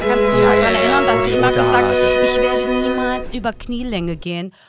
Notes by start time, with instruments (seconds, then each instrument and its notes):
0.00 cello G#3, viola G#4, violin B4 E5
0.64 cello A#3, viola F#4, violin C#5
1.29 cello B3, violin B4 D#5